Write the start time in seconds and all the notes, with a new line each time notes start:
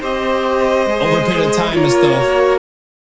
0.00 C4 G4 C5 D#5
0.86 G#3 G#4
1.72 A#3 F4 A#4 C#5
2.17 F#4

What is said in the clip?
over a period of time and stuff,